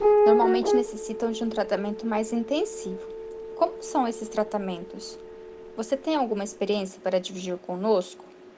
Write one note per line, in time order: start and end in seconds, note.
0.00 0.42 G#4
0.42 0.62 F#4
0.64 0.84 G#4
0.84 6.87 A4